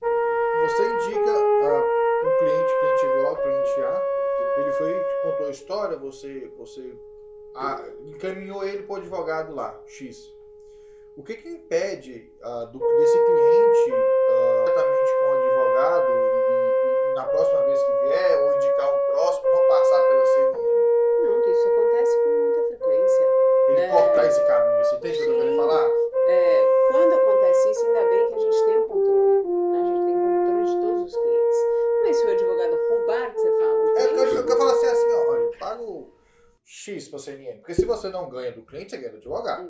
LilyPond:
\new Staff \with { instrumentName = "horn" } { \time 4/4 \tempo 4 = 54 ais'4 gis'8 ais'8 c''4 cis''4~ | cis''4 gis'2.~ | gis'2.~ gis'8 ais'8~ | ais'8 c''2. cis''8~ |
cis''4. c''4 ais'4.~ | ais'8 c''4 d''4 ais'4 c''8~ | c''4 ais'8 a'8 g'8 f'4. | ais'2 a'4 ais'4 | }